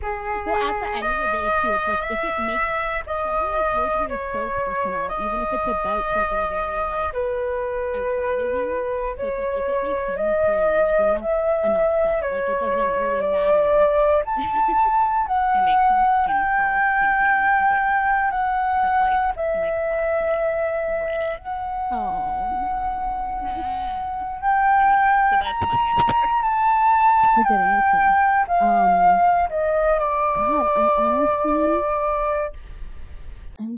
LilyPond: \new Staff \with { instrumentName = "flute" } { \time 4/4 \tempo 4 = 59 gis'4 dis''4 e''4 dis''4 | cis''4 dis''2 b'4~ | b'4 cis''4 dis''4 e''4 | cis''4 d''4 a''4 fis''4 |
g''2 fis''4 e''4~ | e''4 fis''2. | g''4 ais''4 a''4 g''4 | f''4 dis''8 d''2~ d''8 | }